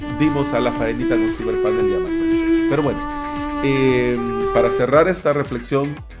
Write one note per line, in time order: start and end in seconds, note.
0.01 1.00 D4
1.00 1.34 E4
1.39 2.07 F#4
2.07 2.76 E4
2.76 4.14 D4
4.15 4.82 G4